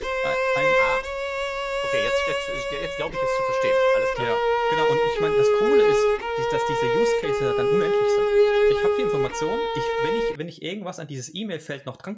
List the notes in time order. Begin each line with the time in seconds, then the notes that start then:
0.02 C5
1.03 C#5
3.12 C5
4.15 A#4
5.15 G#4
6.21 A#4
7.22 G#4
9.30 A#4